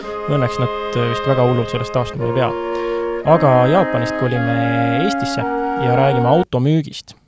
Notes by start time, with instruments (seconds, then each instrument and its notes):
0.00 bassoon G#3, clarinet G#4, oboe C5, flute D#5
2.17 bassoon A#3, clarinet F4, oboe A#4, flute C#5
3.21 bassoon C4, clarinet D#4, oboe G#4, flute D#5
4.29 clarinet C#4, bassoon C#4, flute F5
5.37 bassoon A#3, oboe A#4, flute F#5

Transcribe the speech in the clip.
õnneks nad vist väga hullult sellest taastuma ei pea. aga Jaapanist kolime Eestisse ja räägime automüügist.